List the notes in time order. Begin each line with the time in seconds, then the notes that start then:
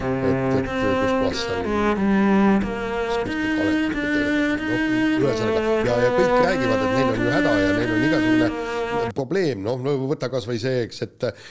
0.00 C3
0.66 C4
1.33 A#3
1.64 G#3
1.96 G3
2.62 A#3
3.26 D#4
3.93 D4
4.58 D#4
5.21 A3
5.87 B3
6.48 C4
7.17 D4
7.83 D#4
8.47 A#3